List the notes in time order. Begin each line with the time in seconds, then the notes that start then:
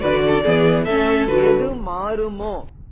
0.00 D3 F#4 B4 D5
0.27 A4
0.44 E3 B3 G#4
0.84 A3 C#4 A4 E5
1.27 D3 F#4 B4